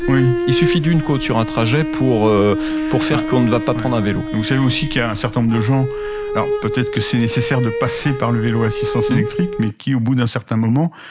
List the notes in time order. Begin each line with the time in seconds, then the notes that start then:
0.00 F4
0.81 D#4
5.49 G#4
7.17 A#4
8.03 G#4